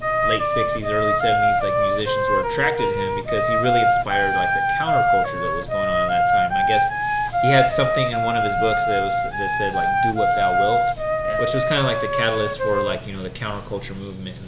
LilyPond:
\new Staff \with { instrumentName = "flute" } { \time 4/4 \tempo 4 = 148 dis''4 d''4 dis''4 f''4 | d''4 c''4 ais'2 | dis''4 f''4 g''2 | f''4 cis''4 dis''4 f''4 |
g''4 gis''4 f''4 dis''4 | f''2. gis''4 | g''4 f''2 dis''4~ | dis''4 cis''2 c''4 | }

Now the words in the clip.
late '60s, early '70s like musicians were attracted to him because he really inspired like the counterculture that was going on in that time. I guess he had something in one of his books that was that said like "Do what thou wilt." Yeah. Which was kind of like the catalyst for like you know the counterculture movement in